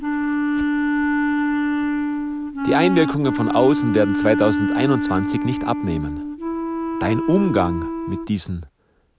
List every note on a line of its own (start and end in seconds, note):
0.00 2.53 D4
2.53 3.17 C#4
3.20 6.37 D4
6.37 8.27 E4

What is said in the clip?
Die Einwirkungen von außen werden 2021 nicht abnehmen. Dein Umgang mit diesen